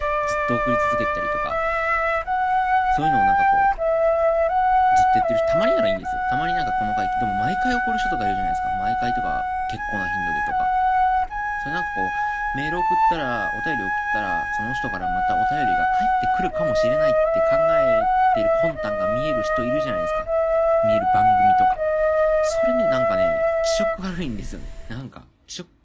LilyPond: \new Staff \with { instrumentName = "flute" } { \time 4/4 \tempo 4 = 80 d''2 e''4 fis''4 | g''4 e''4 fis''4 e''4 | fis''1~ | fis''4 gis''4 fis''4 gis''4~ |
gis''4 a''8 gis''2~ gis''8 | fis''2 dis''4 e''4 | fis''8 e''8 dis''2 e''4 | fis''4 dis''4 e''2 | }